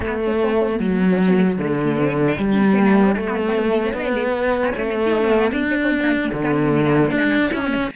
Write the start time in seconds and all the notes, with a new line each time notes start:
0.00 A3
0.79 F#3
1.58 D3
2.37 G3
3.16 A3
3.93 B3
4.76 A3
5.51 D4
6.33 D3
7.11 D4
7.53 C#4